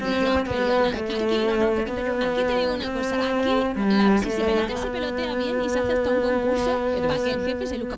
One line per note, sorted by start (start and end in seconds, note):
0.00 0.46 C4
0.46 0.92 B3
0.94 1.87 A3
1.87 2.80 B3
2.83 3.75 C4
3.75 4.22 G3
4.24 4.68 A3
4.68 7.96 B3